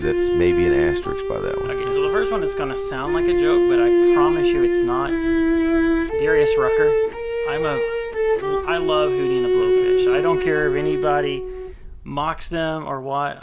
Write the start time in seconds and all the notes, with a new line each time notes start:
0.00 F4
1.03 G4
3.05 F4
5.08 E4
6.09 A4
7.12 A#4
8.14 A4
8.40 G4
8.63 F#4